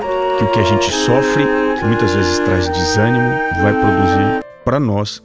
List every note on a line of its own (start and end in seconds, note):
0.00 0.90 A#3
0.00 0.47 F#4
0.00 0.88 C#5
0.00 0.88 A#5
0.47 0.89 F4
0.88 1.78 C4
0.88 1.77 D#4
0.88 1.76 G#4
0.88 2.65 G#5
1.78 2.68 D4
1.78 2.67 F4
1.78 3.55 A#4
2.65 3.55 D#4
2.65 4.42 D#4
2.65 4.41 G5
3.55 4.42 C4
3.55 4.42 A4